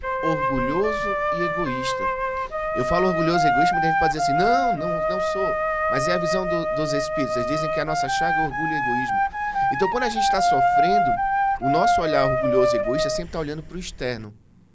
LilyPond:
\new Staff \with { instrumentName = "flute" } { \time 4/4 \tempo 4 = 145 c''2 d''2 | c''2 dis''2 | f''4 g''4 f''4. dis''8~ | dis''1~ |
dis''2. f''8 g''8~ | g''8 gis''4. g''8 gis''8 g''8 gis''16 ais''16 | gis''8 g''8 f''2 g''4 | f''4 dis''4 d''4 dis''4 | }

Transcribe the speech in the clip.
orgulhoso e egoísta. Eu falo orgulhoso e egoísta, mas a gente pode dizer assim, não, não, não sou. Mas é a visão do, dos espíritos. Eles dizem que a nossa chaga é orgulho e egoísmo. Então, quando a gente está sofrendo, o nosso olhar orgulhoso e egoísta sempre está olhando para o externo.